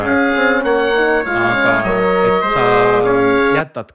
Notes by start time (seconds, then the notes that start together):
0.00 C#4 G#4 F5
0.35 C4
0.63 A#3 C#5 F#5
0.94 D#4
1.25 G#3 F4 F5
1.51 C#4
1.83 F#3 A#4 D#5
2.41 G#3 G#4 C5
3.03 C#4 C#5 F5